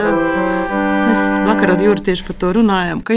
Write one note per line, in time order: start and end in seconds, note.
0.00 0.33 E3
0.00 0.68 E4
0.00 2.03 G4
0.00 0.67 C5
0.34 0.67 F#3
0.67 2.02 G3
0.67 2.03 D4
0.67 2.01 B4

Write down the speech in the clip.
uh, mēs vakar ar Juri tieši par to runājām, ka,